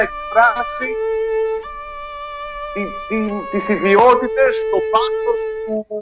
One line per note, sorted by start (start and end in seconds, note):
0.00 0.82 D5
0.84 1.63 A4
1.63 3.27 D5
3.29 4.09 C#5
4.09 5.74 A4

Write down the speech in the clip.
εκφράσει τι, τι, τις ιδιότητες, το πάθος που,